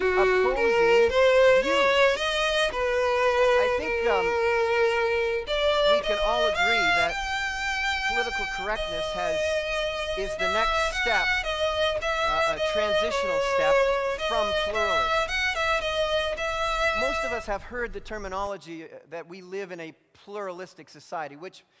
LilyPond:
\new Staff \with { instrumentName = "violin" } { \time 4/4 \tempo 4 = 110 fis'4 ais'4 c''4 cis''4 | dis''4 b'2 ais'4~ | ais'2 d''4 dis''4 | f''4 g''2. |
dis''2. e''4 | fis''4 dis''4 e''4 dis''4 | cis''2 dis''4 e''4 | fis''8 e''8 dis''4 e''2 | }